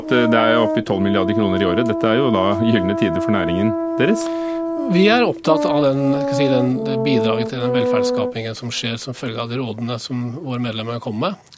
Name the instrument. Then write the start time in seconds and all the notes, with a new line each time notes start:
horn
0.00 D#4
0.86 E4
5.44 D4
5.87 C#4
6.70 A3
7.52 B3